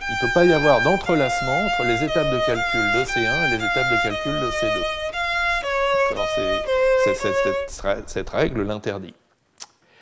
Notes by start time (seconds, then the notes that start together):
0.00 G5
1.05 F5
2.07 D#5
2.55 F5
3.07 G5
3.59 F5
4.09 D#5
5.13 F5
5.63 C#5
6.16 D#5
6.65 C5
7.19 C#5